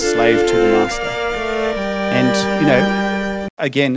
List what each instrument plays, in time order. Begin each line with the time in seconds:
0.00 cello D4, viola F4, violin A4 F5
0.45 cello C4
0.88 cello A#3, viola A#4, violin D5
1.34 cello A3
1.75 cello G3, violin G5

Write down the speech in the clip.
slave to the Master. And, you know, again,